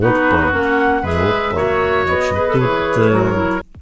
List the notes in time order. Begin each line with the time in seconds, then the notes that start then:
0.01 B3 D#4 F#4 B4
0.52 A#3 C#4 F#5
1.02 G#3 G#4 B4 E5
1.54 A#3 F#4 C#5
2.05 B3 D#5
2.33 G#4 B4
2.48 A4
2.59 E3 G#4 C#5
3.11 F#3 F#4 A#4
3.33 E4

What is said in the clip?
Oppo, не Oppo. В общем, тут э,